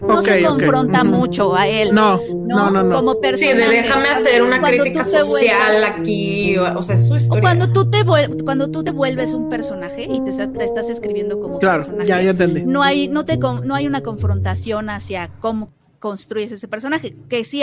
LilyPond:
\new Staff \with { instrumentName = "tuba" } { \time 4/4 \tempo 4 = 131 g4 d4 dis8 f8 g8 a8 | ais4 f4 ais8 a8 g4 | c'8 ais8 a8 g8 f4 g8 a8 | ais4 e4 f4 ais,4~ |
ais,2 dis2 | dis'4 cis'4 c'4 ais4 | gis4 cis'4 gis8 fis8 f4 | fis4 b,4 cis4 fis,4 | }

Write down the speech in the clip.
No se confronta mucho a él. No, no, no, no. Como Sí, de déjame hacer una crítica social aquí, o, sea, es su historia. O cuando tú te cuando tú te vuelves un personaje y te, estás escribiendo como claro, personaje. Ya, ya entendí. No hay, no te, no hay una confrontación hacia cómo construyes ese personaje, que sí